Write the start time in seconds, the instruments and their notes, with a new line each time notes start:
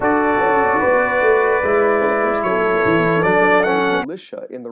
0.00 tuba D4, trombone F#4, horn A4, trumpet D5
0.38 tuba C#4
0.79 tuba B3, horn B4
1.21 tuba A3
1.62 tuba G#3, trombone E4
2.42 tuba F#3, horn A4, trumpet C#5
2.85 tuba E3
3.22 tuba F#3, trombone D4, trumpet D5
3.63 trombone C#4, trumpet F#5